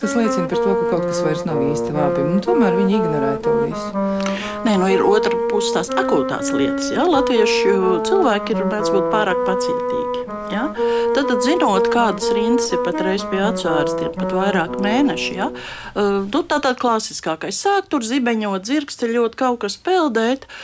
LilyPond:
\new Staff \with { instrumentName = "bassoon" } { \time 4/4 \tempo 4 = 123 cis'8 c'8 ais4 f4 ais,4 | f4 ais4 a4 ais8 gis8 | g4 gis4 ais2 | c'4 cis'4. b8 ais4 |
a4 gis8 fis8 e4 b4~ | b4 gis4 ais4 b4 | ais8 gis8 ais4 b8 dis'8 gis8 fis8 | e4 fis4 b,2 | }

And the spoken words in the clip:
kas liecina par to, ka kaut kas vairs nav īsti labi. Un tomēr viņi ignorē to visu. Nē, nu ir otra puse tās akūtās lietas. Jā. Latviešu cilvēki ir mēdz būt pārāk pacietīgi. Ja? Tad, tad, zinot, kādas rindas ir patreiz pie atsvērstiem, pat vairāk mēneši, ja? uh, nu, tā tad klasiskākais sāk tur zibeņot, dzirksteļot, kaut kas peldēt,